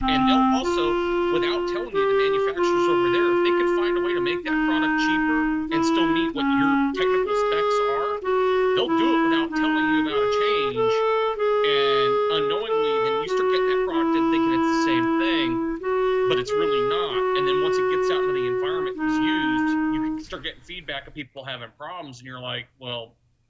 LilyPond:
\new Staff \with { instrumentName = "clarinet" } { \time 4/4 \tempo 4 = 95 c'4 f'2 g'4 | f'2. dis'4~ | dis'4 e'4 cis'4 fis'8 gis'8~ | gis'4 fis'4 e'4 dis'4 |
gis'4 a'4 gis'2 | a'4 fis'4 e'2~ | e'4 fis'4 gis'4 fis'4~ | fis'2 dis'2 | }